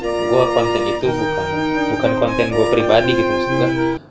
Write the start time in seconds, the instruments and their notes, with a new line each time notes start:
0.00 tuba A#3, viola F4, saxophone D5, violin A#5
0.99 tuba D#3, viola D#4, saxophone A#4, violin G5
1.52 tuba D#4
1.74 tuba D4
2.00 tuba C4, saxophone C5
2.27 violin G#5
2.48 tuba A#3, viola F4, saxophone D5, violin A#5
2.76 violin G5
3.02 tuba C4, saxophone C5
3.46 tuba C3, viola E4
3.72 saxophone A#4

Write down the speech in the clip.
gue konten itu bukan bukan konten gue pribadi gitu maksud gue